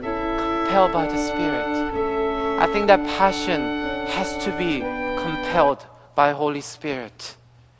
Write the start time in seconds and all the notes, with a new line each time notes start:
0.00 C#4 E4 A4 E5
0.94 D4 F#5
1.90 A3 C#4 E5
2.87 D4 F#5
3.83 C#4
4.78 B3 B4 G5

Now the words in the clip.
compelled by the Spirit. I think that passion has to be compelled by Holy Spirit.